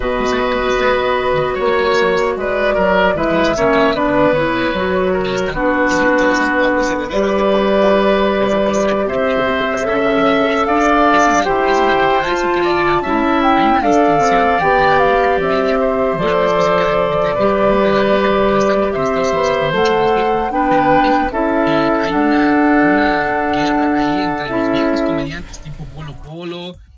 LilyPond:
<<
  \new Staff \with { instrumentName = "flute" } { \time 4/4 \tempo 4 = 76 dis''2 cis''4 d''4 | e''4 d''8 cis''4. b'4~ | b'4 d''2~ d''8 e''8~ | e''4. f''4 g''4 a''8~ |
a''4 g''8 f''4 g''8 f''8 e''8~ | e''8 d''2.~ d''8 | e''4 fis''4 g''4 e''4 | fis''2. e''4 | }
  \new Staff \with { instrumentName = "oboe" } { \time 4/4 b'2 cis''4 b'8 ais'8 | b'8 cis''8 b'4. ais'8 fis'4~ | fis'4 b'2~ b'8 c''8~ | c''8 e''4 d''4 c''4. |
d''8 e''4 d''2~ d''8 | c''2 b'2 | c''2 b'4 a'4~ | a'1 | }
  \new Staff \with { instrumentName = "clarinet" } { \time 4/4 fis'1 | e'8 cis'8 d'8 e'8 fis'4 d'4~ | d'4 g'2.~ | g'8 a'2 g'4 f'8~ |
f'8 e'4 a'4 g'4.~ | g'8 a'4. g'2~ | g'4 a'4 d'4 e'4 | d'2. e'4 | }
  \new Staff \with { instrumentName = "bassoon" } { \time 4/4 b,4 b4 ais4 gis8 fis8 | gis8 ais8 b4 fis4 b4~ | b4 g2~ g8 c'8~ | c'8 cis'4 d'4 e'4 f'8~ |
f'8 cis'4 d'8 c'8 b4 c'8~ | c'8 f4. g2 | c'8 b8 a4 b4 cis'4 | d'2. cis'4 | }
>>